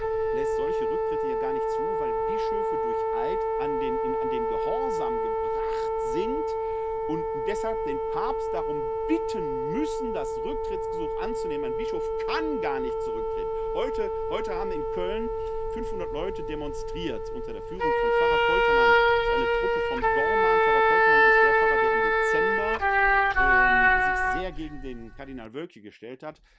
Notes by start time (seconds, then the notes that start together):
0.00 A4
17.79 A#4
20.01 A4
22.79 G4
23.34 F#4